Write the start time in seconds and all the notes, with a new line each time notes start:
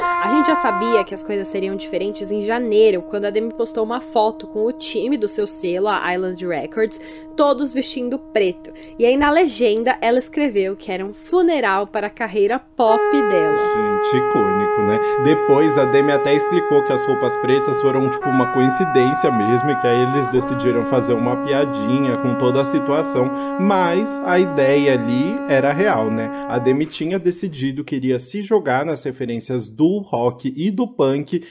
0.00 F4
1.05 D#4
12.86 G#4
18.21 F#4
20.38 C#4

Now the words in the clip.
A gente já sabia que as coisas seriam diferentes em janeiro, quando a Demi postou uma foto com o time do seu selo, a Island Records, todos vestindo preto. E aí na legenda ela escreveu que era um funeral para a carreira pop dela. Gente, icônico, né? Depois a Demi até explicou que as roupas pretas foram tipo uma coincidência mesmo e que aí eles decidiram fazer uma piadinha com toda a situação, mas a ideia ali era real, né? A Demi tinha decidido que iria se jogar nas referências do rock e do punk